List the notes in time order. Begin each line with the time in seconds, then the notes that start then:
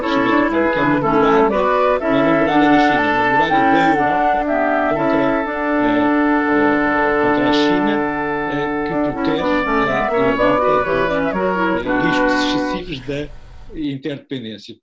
0.00 C#4 E4 A4 C#5
0.29 D4
0.50 E4 G#4 B4
0.74 E3 D4
1.01 A3 C#4 E4 A4
1.49 B3 F#4 B4 D5
1.99 C#4 E4 A4 E5
2.47 D4 F#5
2.97 A5
3.49 C#4 E4 G5
3.94 D4 F#5
4.46 B3 G4 E5
4.94 C#4 E4 A4
5.44 D4 F#5
6.45 D3
8.89 D4
9.13 C#4 E4
9.37 B3 D4 D5
9.62 A3 C#4
9.85 G#3 B3 E5
10.08 A#3 C#5
10.15 C#4
10.36 B3 D4 D5
10.57 F#4 B4
10.84 E3 G4 C#5
11.08 C#4 D5
11.23 E5
11.31 F#3 F#4 A#4 C#5
11.55 E4
11.81 B2 D4 F#4 B4